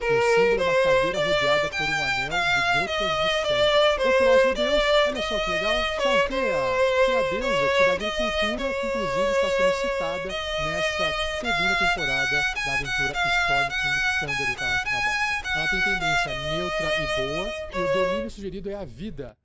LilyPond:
\new Staff \with { instrumentName = "violin" } { \time 4/4 \tempo 4 = 105 ais'4 c''4 d''4 g''4 | f''4 dis''4 d''4 c''4 | d''4 dis''4. cis''8 c''4~ | c''4 cis''4 dis''4 cis''4~ |
cis''2 dis''2 | f''4 fis''4 gis''8 fis''8 f''4 | fis''4 gis''8 fis''8 gis''4 fis''4 | f''8 dis''2~ dis''8 cis''4 | }